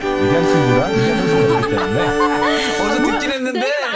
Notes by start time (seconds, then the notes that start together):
0.00 B3 D4 G4 G5
0.82 A3 C#4 A4
1.66 D4 F#5